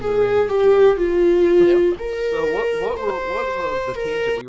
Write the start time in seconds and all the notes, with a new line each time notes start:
0.00 G#4
0.49 G4
0.97 F4
1.99 A#4
2.96 C5
3.95 A#4